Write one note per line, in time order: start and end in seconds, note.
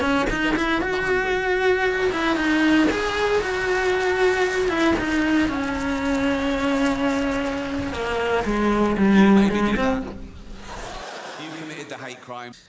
0.00 0.26 C#4
0.30 0.55 D#4
0.56 0.81 E4
0.81 2.10 F#4
2.11 2.36 E4
2.36 2.87 D#4
2.90 3.41 G#4
3.41 4.68 F#4
4.68 4.94 E4
4.99 5.48 D#4
5.48 7.92 C#4
7.92 8.44 A#3
8.44 8.96 G#3
8.97 9.48 G3
9.49 9.75 G#3
9.76 10.02 C4